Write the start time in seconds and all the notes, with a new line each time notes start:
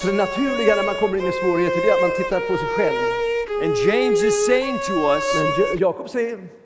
0.00 C#5
1.18 C5
2.31 A#4
3.47 G#4
4.61 C#5